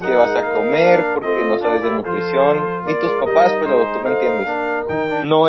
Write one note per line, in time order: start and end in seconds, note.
0.00 0.20 F#3
0.00 0.81 D#4
0.00 1.22 A#4
0.00 0.41 F#5
0.22 0.39 G#3
0.39 1.20 A#3
0.39 1.21 F5
0.81 1.21 D4
1.21 1.63 A3
1.21 1.60 C4
1.21 1.83 F4
1.21 1.61 D#5
1.60 2.05 A#3
1.60 1.80 D4
1.60 2.02 D5
1.82 2.02 E4
1.82 2.02 G4
2.02 2.83 F3
2.02 3.27 F4
2.02 2.83 A4
2.02 2.85 C5
2.83 3.02 A#3
2.83 3.65 A#4
2.83 3.25 D5
3.02 3.23 G#3
3.25 3.65 G3
3.25 4.45 D#4
3.25 3.65 D#5
3.65 4.05 G#3
3.65 4.02 G#4
3.65 4.05 C5
4.02 4.44 A3
4.02 4.43 C5
4.02 4.86 F5
4.44 4.85 A#3
4.44 4.86 D4
4.44 5.25 A#4
4.87 5.25 D#3
4.87 5.08 D#4
4.87 5.25 G5
5.08 5.25 D4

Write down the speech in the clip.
qué vas a comer porque no sabes de nutrición, ni tus papás, pero tú me entiendes. No